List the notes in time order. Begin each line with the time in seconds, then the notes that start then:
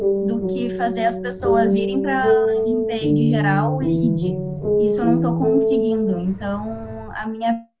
0.00 G3
0.40 F#3
1.43 G3
2.22 A3
3.01 D3
3.81 E3
4.21 F#3
4.63 G#3
5.02 E3
5.41 A3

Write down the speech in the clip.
do que fazer as pessoas irem para a landing page gerar o lead. Isso eu não estou conseguindo. Então, a minha